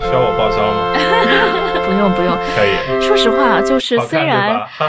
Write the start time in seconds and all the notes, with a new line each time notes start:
0.00 F3 A4 C5 F5
2.85 C4 G4 E5